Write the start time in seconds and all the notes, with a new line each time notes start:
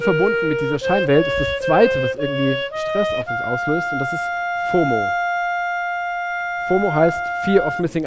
0.00 A#4
0.81 C5
1.07 C#5
1.60 C5
2.17 C#5
2.71 D#5
3.25 F5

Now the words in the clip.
verbunden mit dieser Scheinwelt ist das Zweite, was irgendwie Stress auf uns auslöst, und das ist FOMO. FOMO heißt Fear of Missing